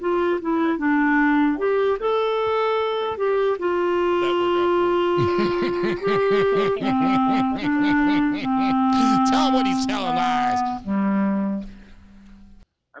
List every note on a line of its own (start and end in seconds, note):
0.00 0.40 F4
0.41 0.78 E4
0.78 1.58 D4
1.58 1.98 G4
1.99 3.17 A4
3.17 3.57 G4
3.59 5.99 F4
6.00 6.79 G4
6.79 7.59 C4
7.60 8.39 D4
8.39 9.99 C4
9.99 10.79 B3
10.83 11.63 G3